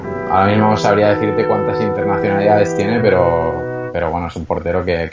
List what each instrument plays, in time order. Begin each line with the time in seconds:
0.00 tuba F#3, horn B3, trombone E4, trumpet G4
0.48 tuba E3
1.00 tuba D#3, trombone B3, horn F#4, trumpet A4
1.97 tuba E3, horn E4, trumpet G4
2.97 tuba B2, trumpet F#4
3.47 horn D#4